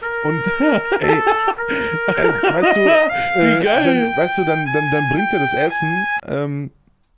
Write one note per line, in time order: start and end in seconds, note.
0.01 1.02 A#4
1.02 1.54 A4
1.57 2.60 A#4
2.61 3.09 D#5
3.09 3.60 F5
3.64 4.66 G5
4.66 5.17 G#5
5.17 5.69 G5
5.69 6.20 G#5